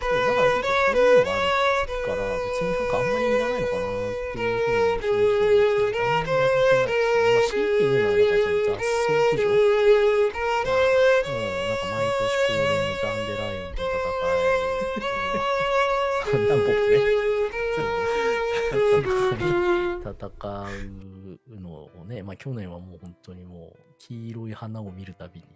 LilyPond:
\new Staff \with { instrumentName = "violin" } { \time 4/4 \tempo 4 = 96 b'4 cis''8 b'8 cis''4 b'4~ | b'2. ais'4 | gis'4. ais'8 c''4 ais'4 | gis'2 ais'4 gis'4~ |
gis'8 ais'8 c''4 cis''2~ | cis''2 c''2 | cis''2 gis'2 | ais'2 gis'8 fis'8 f'4 | }